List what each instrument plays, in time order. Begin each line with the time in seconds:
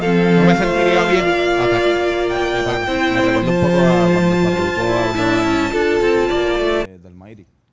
0.00 cello F3, viola C4, violin A4 F5
0.55 cello A3, viola F4, violin C5
1.15 cello A#3, violin D5
2.28 violin G5
2.86 cello C4, viola E4, violin C5
3.41 cello F3, viola F4, violin A5
4.59 cello F4
4.87 cello E4
5.14 cello D4, viola E4, violin E5
5.43 cello C#4
5.70 cello D4, viola F4, violin A4
6.00 cello C4
6.27 cello A#3, violin D5
6.59 cello A3